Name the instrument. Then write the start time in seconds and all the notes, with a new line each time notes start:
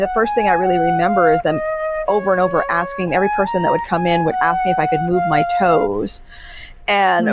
flute
0.00 F#5
0.22 G#5
0.63 F#5
1.01 F5
1.45 D#5
2.06 C#5
3.06 G#5
3.45 A#5
3.89 G#5
4.28 F#5
5.10 F5